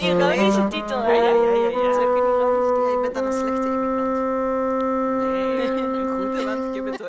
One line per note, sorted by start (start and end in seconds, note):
0.00 0.35 F3
0.35 0.70 G3
0.70 1.04 G#3
1.04 1.72 A#3
1.72 3.11 B3
3.13 6.97 C4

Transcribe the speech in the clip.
ironische gelezen? titel, Ja, hè? ja, ja, ja. Het is ook ja. een ironische titel. Ja, je bent dan een slechte immigrant. Nee, een goede, want ik heb het wel